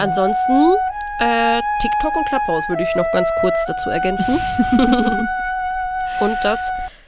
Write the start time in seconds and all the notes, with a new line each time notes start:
0.00 F#5
0.89 G#5
2.74 E5
3.65 F#5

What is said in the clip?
ansonsten äh, TikTok und Clubhouse würde ich noch ganz kurz dazu ergänzen. und das